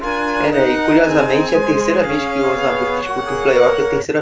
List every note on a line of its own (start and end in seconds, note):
0.00 0.52 D4
0.00 0.50 F4
0.00 1.02 A#4
0.00 0.52 G#5
0.50 1.51 D#4
0.50 1.03 D#4
0.50 1.02 F#5
1.03 1.53 C4
1.03 1.53 G#4
1.03 2.02 G#5
1.53 2.03 G#3
1.53 3.04 G#4
1.53 2.03 C5
2.02 2.54 C#4
2.02 4.05 C#5
2.02 3.02 F5
2.54 3.05 B3
3.02 4.05 A#3
3.02 3.26 F#4
3.02 4.03 F#5
3.26 3.51 G#4
3.52 4.03 A#4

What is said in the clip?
É, né? E curiosamente é a terceira vez que o Osnabrück disputa um playoff, é a terceira